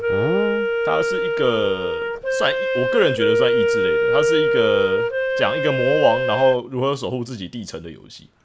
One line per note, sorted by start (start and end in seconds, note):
0.00 2.18 A#4
2.23 3.18 C5
3.18 5.10 A#4
5.10 6.55 C5